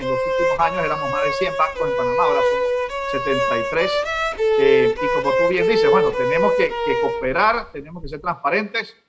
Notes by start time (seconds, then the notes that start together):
0.00 C5
0.59 C#5
1.75 B4
2.89 C#5
3.78 D5
4.05 E5
4.37 A4
4.96 B4
5.23 C5
5.57 A4
6.12 B4
6.68 A#4